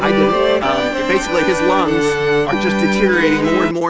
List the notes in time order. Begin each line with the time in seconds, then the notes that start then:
0.00 G3 G4 B4 D5
0.30 A3 C5
0.61 B3 D4 D5 G5
0.92 C4 C5
1.24 D4 B4
1.84 D3 A4 F#5
2.47 G3 B4 G5
3.10 G#3 D#4 F#5
3.43 E5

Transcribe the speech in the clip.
I didn't. Um, it, basically, his lungs are just deteriorating more and more